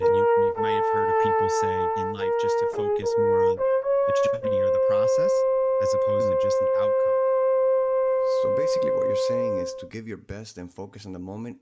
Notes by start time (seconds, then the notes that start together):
0.01 A#4
0.55 A4
2.18 A#4
2.74 G#4
3.02 A#4
3.57 C5
3.83 C#5
4.41 C5